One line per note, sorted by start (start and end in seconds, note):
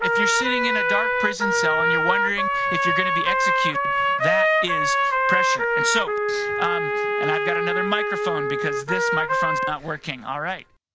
0.00 0.43 A#4
0.43 1.36 B4
1.39 2.32 A#4
2.36 3.25 C#5
3.25 3.72 C5
3.73 4.19 C#5
4.19 4.66 D#5
4.67 5.11 C#5
5.11 5.58 C5
5.58 6.05 A#4
6.07 8.86 G#4
8.88 9.28 A#4
9.28 9.75 C5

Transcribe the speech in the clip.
If you're sitting in a dark prison cell and you're wondering if you're going to be executed, that is pressure. And so, um, and I've got another microphone because this microphone's not working. All right,